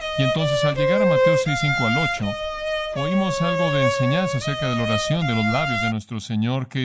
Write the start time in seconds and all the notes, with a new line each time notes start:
0.00 D#5
0.38 D5
0.75 C5
1.45 F5
2.22 D#5
2.95 C#5
4.40 D#5
5.21 F5